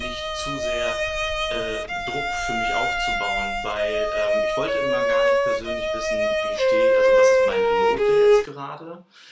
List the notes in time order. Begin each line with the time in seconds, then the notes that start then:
0.00 D#5
1.87 F5
3.76 D#5
4.67 C#5
5.64 D#5
6.58 C5
7.50 A#4
7.98 G#4